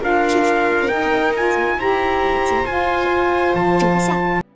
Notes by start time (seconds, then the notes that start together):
0.00 D4 F4 A#4 F5
0.88 D#4 G5
1.35 F4 G#5
1.76 E4 G4 C5 A#5
2.65 F4 G#5
3.54 F3 A5